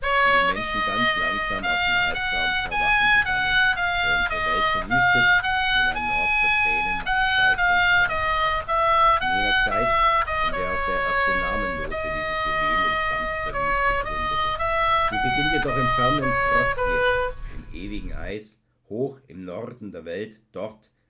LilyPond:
\new Staff \with { instrumentName = "oboe" } { \time 4/4 \tempo 4 = 111 cis''4 dis''2 f''4 | fis''4 gis''4 fis''4 f''4 | dis''4 f''4 fis''4 gis''4~ | gis''4 fis''4 f''4 dis''4 |
e''4 fis''4 e''4 dis''8 cis''8~ | cis''2 dis''2~ | dis''4 cis''4 dis''4 e''4 | fis''4 dis''4 cis''4 b'4 | }